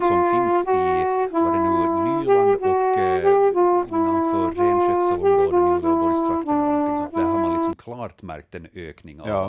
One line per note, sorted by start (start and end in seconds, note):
0.00 0.63 F4
0.63 1.28 F#4
1.29 2.24 E4
2.24 2.57 G4
2.57 3.20 F#4
3.20 3.52 G4
3.52 3.84 F4
3.88 4.52 E4
4.53 5.18 F4
5.19 5.48 G4
5.48 5.80 F4
5.80 6.43 E4
6.43 7.08 D4
7.09 7.73 E4